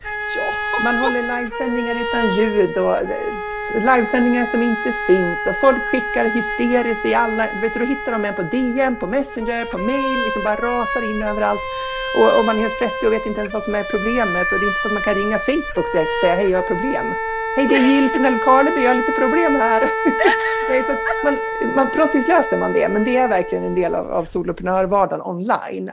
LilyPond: \new Staff \with { instrumentName = "oboe" } { \time 4/4 \tempo 4 = 80 gis'2 ais'2 | gis'1~ | gis'1~ | gis'8 ais'8 c''4 cis''4 c''4~ |
c''2 d''2~ | d''4 ais'4 a'2~ | a'1~ | a'1 | }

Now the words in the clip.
Ja. Man håller livesändningar utan ljud och eh, livesändningar som inte syns och folk skickar hysteriskt i alla, vet du, då hittar de en på DM, på Messenger, på mail, liksom bara rasar in överallt. Och, och man är helt svettig och vet inte ens vad som är problemet och det är inte så att man kan ringa Facebook direkt och säga hej, jag har problem. Hej, det är Jill från Älvkarleby, jag har lite problem här. Så man, man, Pratvis löser man det, men det är verkligen en del av, av soloprenörvardagen online.